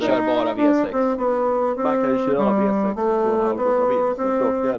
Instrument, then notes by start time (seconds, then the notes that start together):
bassoon
0.00 D#4
0.56 D4
0.92 C4
1.17 B3
1.76 C4
2.37 G3
2.95 A3
3.56 B3
4.17 C4